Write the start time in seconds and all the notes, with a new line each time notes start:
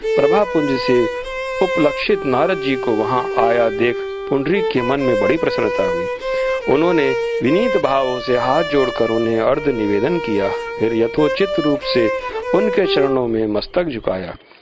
0.02 A4
0.41 B4
1.23 C5
2.06 G4
4.53 A4
4.76 B4
4.99 C5
5.35 B4
6.20 C5
6.61 A#4
7.44 C5
7.83 D5
9.53 A#4
11.17 C5
11.36 D5
11.81 C5
12.21 B4
12.32 A4
12.42 B4
12.81 G4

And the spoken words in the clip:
प्रभापुंज से उपलक्षित नारद जी को वहाँ आया देख पुंडरीक के मन में बड़ी प्रसन्नता हुई। उन्होंने विनीत भाव से हाथ जोड़कर उन्हें अर्ध निवेदन किया, फिर यथोचित रूप से उनके चरणों में मस्तक झुकाया।